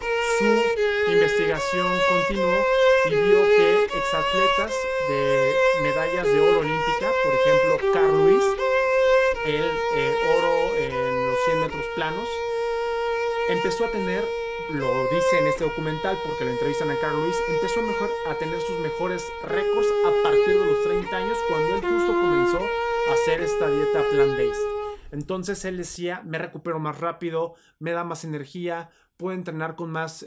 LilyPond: \new Staff \with { instrumentName = "violin" } { \time 4/4 \tempo 4 = 77 ais'4 gis'4 cis''4 c''4 | gis'4 cis''4 c''2 | gis'8 ais'8 c''4 g'4 c''4 | ais'2 b'4 ais'4~ |
ais'2. c''4 | ais'1~ | ais'4 gis'2 ais'4 | f'4 ais'4 gis'2 | }